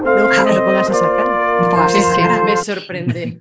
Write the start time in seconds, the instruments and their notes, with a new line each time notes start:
0.00 tuba A3, trombone C4, horn C5, trumpet F5
0.45 trumpet D#5
0.88 tuba A#3, trombone F4, trumpet D5
1.35 horn A#4
1.75 tuba F3, trumpet C5
2.21 horn A4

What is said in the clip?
No, Eugenia, no pongas esa cara. No pongas esa cara. Me sorprende.